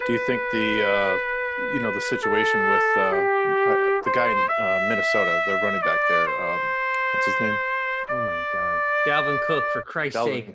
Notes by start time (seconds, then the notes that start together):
0.00 B4
2.22 A4
3.12 G4
4.05 C5
4.48 E5
5.82 D5
6.26 C5
8.08 D5